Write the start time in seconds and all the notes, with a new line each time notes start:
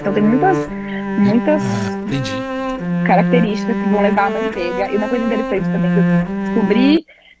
0.00 D3
0.67 G3
2.12 C4
2.79 F3
3.49 G3
4.18 A3
4.53 B3
4.85 C4
5.58 F3
6.25 G3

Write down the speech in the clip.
Então tem muitas, muitas. Ah, entendi características que vão levar a manteiga. E uma coisa interessante também que eu descobri